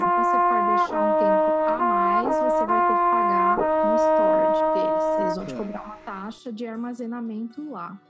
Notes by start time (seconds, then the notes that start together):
0.00 F4
0.90 D#4
1.79 F4
2.27 D#4
2.68 F4
3.59 D#4